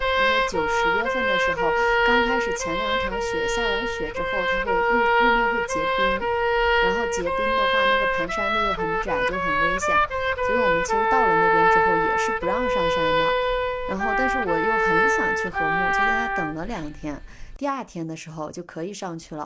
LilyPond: \new Staff \with { instrumentName = "oboe" } { \time 4/4 \tempo 4 = 116 c''4 ais'4 c''4 ais'4~ | ais'4 c''4 ais'2 | c''4 ais'2 c''4 | ais'2 c''2 |
e''4 a'8 b'8 cis''4 d''8 c''8 | b'4 a'2. | b'2. g'4 | a'2 g'2 | }